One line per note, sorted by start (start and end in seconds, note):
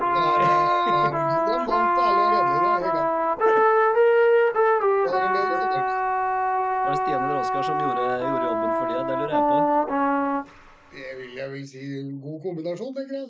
0.00 1.11 F4
1.11 1.68 E4
1.70 2.81 F4
2.81 3.37 E4
3.39 3.94 A4
3.94 4.51 A#4
4.54 4.80 A4
4.80 5.09 G4
5.11 8.20 F#4
8.20 9.30 E4
9.30 9.87 D4
9.88 10.45 C#4